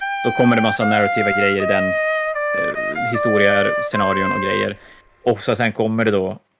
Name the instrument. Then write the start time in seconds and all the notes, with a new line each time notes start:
trumpet
0.00 G5
0.80 F5
1.59 D#5
2.34 D5
2.74 D#5
2.95 F5
3.13 D5
3.93 C5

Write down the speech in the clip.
då kommer det massa narrativa grejer i den, eh, historier, scenarion och grejer. Och så sen kommer det då